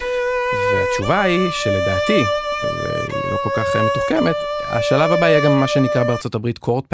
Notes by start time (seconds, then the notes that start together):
0.00 B4
1.02 D5
3.10 C#5
4.16 D5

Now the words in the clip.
והתשובה היא שלדעתי והיא לא כל כך אה, מתוחכמת השלב הבא יהיה גם מה שנקרא בארצות הברית court